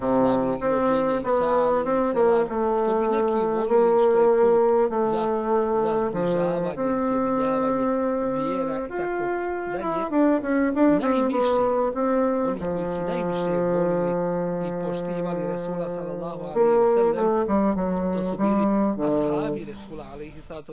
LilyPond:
\new Staff \with { instrumentName = "bassoon" } { \time 4/4 \tempo 4 = 98 c4 c'4 b4 c'8 ais8 | a2 ais2 | a2 f4 c'4~ | c'2~ c'8 f'4. |
e'8 d'8 cis'8 d'8 c'8 b4 c'8~ | c'8 f2.~ f8~ | f2. ais4 | a8 g8 fis4 g4 d4 | }